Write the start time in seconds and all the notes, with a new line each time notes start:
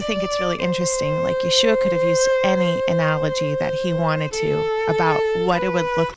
0.00 D5
0.58 C5
4.30 A4
5.52 B4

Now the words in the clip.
think it's really interesting. Like Yeshua could have used any analogy that he wanted to about what it would look